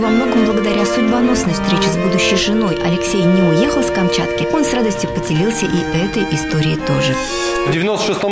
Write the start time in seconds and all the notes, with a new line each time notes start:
0.00 A3 C4 F4 F5
0.26 D#5
0.49 A#3 D5
0.97 A3 C4
1.24 D#5
1.36 F5
1.46 G3 G4 A#4 D#5
1.93 A3 F4 C5
2.42 A#3 A#4 D5
4.85 A#2
5.30 G5
5.36 D#3 D#4
6.30 D#4
6.78 C4 C5 G#5
7.27 A#3 F4 C#5